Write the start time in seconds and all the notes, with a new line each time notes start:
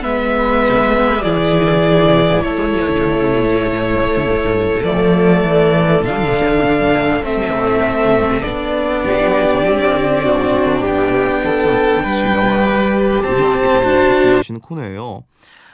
0.00 G#3 B3 B4 E5
1.22 E3 E4 G#4 D5
2.42 A3 A4 C#5
4.82 F3 A3 D5
5.42 E3
6.02 D3 D4 F5
7.22 A3 C4 E5
8.42 B3 D4 D5
9.04 G4
9.65 C4
10.23 F#4
10.81 B3 G4 G5
11.44 A4
12.03 G3 B4
12.63 G4
13.22 C4 C5 A5
13.82 D4 F#4